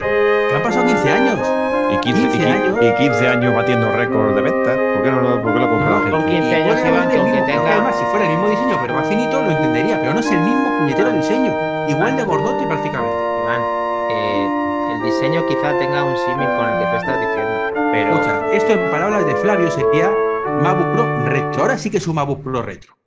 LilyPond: <<
  \new Staff \with { instrumentName = "trumpet" } { \time 4/4 \tempo 4 = 88 dis''4 f''8 g''8 gis''4 g''4 | f''4 g''4 dis''2 | f''4 g''4 a''4 ais''4~ | ais''4 g''2 gis''4 |
g''2 ais''2~ | ais''2. a''4 | g''4 a''8 g''8 f''4 e''4 | d''4 cis''4 d''2 | }
  \new Staff \with { instrumentName = "horn" } { \time 4/4 c''4 gis'8 ais'8 c''4 ais'8 c''8 | d''2 c''2 | ais'2 c''4 d''4~ | d''4 ais'2.~ |
ais'2. d''4~ | d''2 c''2 | d''4 a'2. | b'4 a'2. | }
  \new Staff \with { instrumentName = "trombone" } { \time 4/4 gis'4 d'4 dis'8 f'8 g'8 gis'8 | ais'8 gis'8 g'2 gis'4 | f'4 dis'2 f'4~ | f'4 dis'2 f'4 |
dis'2 d'4 f'4~ | f'2 g'4 f'4~ | f'4 e'4 d'4. cis'8 | f'8 e'4. fis'2 | }
  \new Staff \with { instrumentName = "tuba" } { \time 4/4 gis4 f8 g8 c'8 d'8 dis'4 | ais4 b4 c'2 | d'4 dis'4 c'4 ais4~ | ais4 dis4 dis'4 d'4 |
dis'4 dis4 g4 ais4~ | ais4 d'4 e'4 f'4 | b8 f8 cis'4 d'4 a4 | gis4 a4 d2 | }
>>